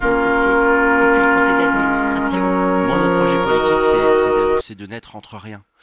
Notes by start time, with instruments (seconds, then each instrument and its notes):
0.00 bassoon A#3, clarinet C#4, oboe F4, flute A#4
1.72 bassoon G#3
2.31 bassoon F#3, oboe A#4, flute C#5
2.89 bassoon F3
3.45 bassoon D#3, clarinet F#4, flute D#5